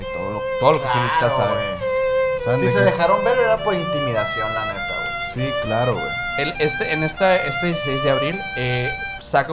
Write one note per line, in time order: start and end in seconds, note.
0.01 1.20 C5
1.20 1.79 D5
1.79 2.39 C5
2.39 2.97 B4
2.97 3.57 C5
3.58 4.14 D5
4.14 4.74 E5
4.74 5.33 F5
5.38 5.64 D5
5.64 5.94 D#5
5.94 6.53 F5
6.53 7.13 G5
7.16 7.71 F5
7.71 8.30 D5
8.30 9.19 G5